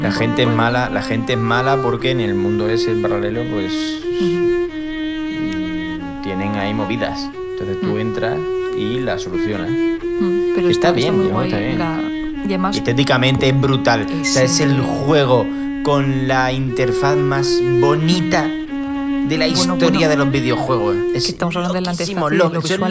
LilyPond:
\new Staff \with { instrumentName = "viola" } { \time 4/4 \tempo 4 = 90 d'4 c'4 g'4 f'4~ | f'4 dis'4 f'4 dis'4~ | dis'4 cis'2 fis'4~ | fis'2 e'16 dis'16 e'8 f'4~ |
f'8 fis'8 dis'4. cis'4.~ | cis'1~ | cis'4 fis'4 f'4 dis'4 | cis'4 c'4 cis'8 dis'8 f'4 | }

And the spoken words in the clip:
La amigos. gente es Pues, mala, la gente es mala porque en el mundo ese paralelo, pues mm, tienen ahí movidas. Entonces tú entras y las solucionas. mm, Pero Está está, está bien, muy guay. está bien. la- y además, Estéticamente es brutal. o Es sea, es el juego con la interfaz más bonita de la Bueno, historia bueno. de los videojuegos. Es que estamos hablando de la interfaz lo- lo son visual.